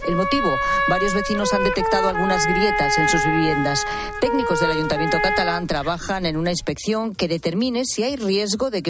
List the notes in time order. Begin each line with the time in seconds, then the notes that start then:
0.00 C#5
1.41 B4
1.77 A4
2.12 G#4
4.24 A#4
4.94 G#4